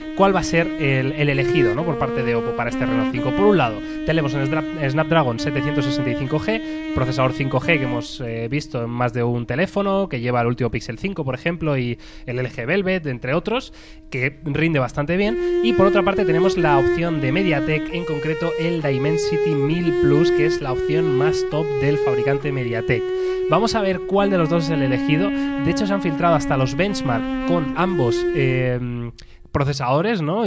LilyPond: \new Staff \with { instrumentName = "viola" } { \time 4/4 \tempo 4 = 67 dis'4. f'8 ais4 c'8 d'8 | dis'2 d'4 dis'4~ | dis'8 d'8 dis'2.~ | dis'1~ |
dis'4 f'4 fis'8 f'8 dis'4 | ais'4 gis'4 f'4 fis'4 | gis'4 fis'2 cis'4~ | cis'2 c'4 f'4 | }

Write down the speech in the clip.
cuál va a ser el, el elegido ¿no? por parte de Oppo para este Reno 5. Por un lado, tenemos un Snap- Snapdragon 765G, procesador 5G que hemos visto en más de un teléfono, que lleva el último Pixel 5, por ejemplo, y el LG Velvet, entre otros, que rinde bastante bien. Y por otra parte tenemos la opción de MediaTek, en concreto el Dimensity 1000 Plus, que es la opción más top del fabricante MediaTek. Vamos a ver cuál de los dos es el elegido. De hecho, se han filtrado hasta los benchmark con ambos. eh, procesadores, ¿no?